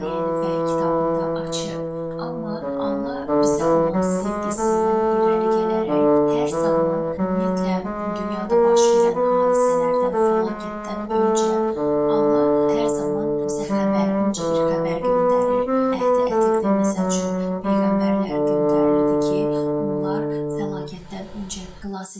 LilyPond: \new Staff \with { instrumentName = "bassoon" } { \time 4/4 \tempo 4 = 92 e1 | cis4 d8 e8 fis8 gis8 a4~ | a4 d4 e4 fis4 | gis4 ais4 b4. a8 |
gis4 a4 d2~ | d4 g4 e4 b4 | c'8 b8 a8 g8 fis4 g4 | d1 | }